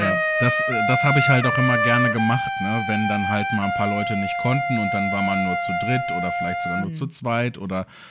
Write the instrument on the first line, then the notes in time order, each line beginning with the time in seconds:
trumpet
0.00 D#5
0.71 F5
1.41 D5
2.16 G5
3.61 F5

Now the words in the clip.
Ja, das, äh, das habe ich halt auch immer gerne gemacht, ne? Wenn dann halt mal ein paar Leute nicht konnten und dann war man nur zu dritt oder vielleicht sogar Mhm. nur zu zweit oder